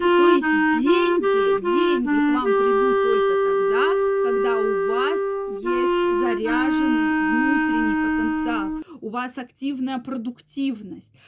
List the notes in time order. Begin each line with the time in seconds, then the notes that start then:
0.00 F4
0.40 D#4
0.83 F4
1.20 G4
1.61 F4
2.02 D4
2.42 G4
5.62 F4
6.41 D#4